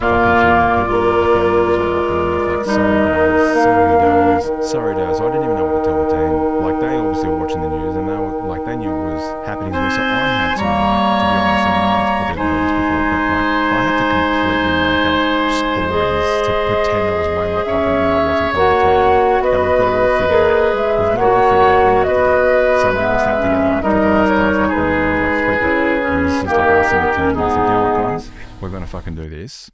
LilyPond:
<<
  \new Staff \with { instrumentName = "flute" } { \time 4/4 \tempo 4 = 68 d''2. dis''4 | f''4 g''2.~ | g''2. gis''4 | ais''2 gis''2~ |
gis''2 dis''2 | e''4 fis''4 dis''4. e''8 | fis''4 dis''4 e''4 dis''8 cis''8 | b'2 ais'4 gis'4 | }
  \new Staff \with { instrumentName = "oboe" } { \time 4/4 f'4 ais'2.~ | ais'1~ | ais'2. c''4 | cis''2 c''2~ |
c''1 | cis''2 b'2 | cis''4 b'2 ais'4 | gis'2 g'4 dis'4 | }
  \new Staff \with { instrumentName = "clarinet" } { \time 4/4 ais4 f'2 dis'4~ | dis'8 d'8 dis'2.~ | dis'1 | ais2 dis'2~ |
dis'2 gis'2~ | gis'4 fis'2 gis'4 | fis'2 b8 cis'8 dis'4~ | dis'4 e'8 cis'8 ais8 b16 cis'16 b4 | }
  \new Staff \with { instrumentName = "bassoon" } { \time 4/4 ais,4 ais4 gis4 g8 dis8 | ais4 dis2.~ | dis2 dis'4 c'4 | g2 gis2~ |
gis1 | cis'4 ais4 b4 ais8 gis8 | ais4 b4 gis4 g4 | gis4 cis4 dis4 gis,4 | }
>>